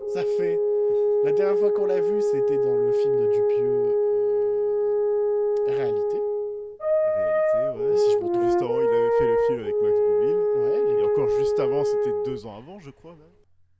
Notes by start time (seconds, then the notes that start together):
0.00 G#4
6.79 D#5
7.75 G#4
8.20 F4
8.65 A#4
9.62 G#4